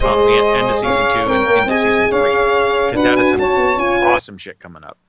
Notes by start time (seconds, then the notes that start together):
0.00 G#3 G#4 C5 D#5
0.82 C#4 C#5 F5
1.26 C4 A#4 G5
1.45 A#3
1.65 C4 G#4 D#5 G#5
2.09 C#4 C#5 F5
2.93 D4 F#4 B4 F#5
3.16 G#5
3.38 C#4 C#5 A5
3.56 B3
3.76 C#4 F4 G#5
4.00 B4